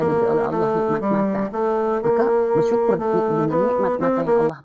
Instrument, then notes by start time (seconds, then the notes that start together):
bassoon
0.00 A#3
0.51 A3
1.00 G3
1.52 A3
2.02 A#3
2.98 A3
3.49 B3
3.99 C4
4.25 A#3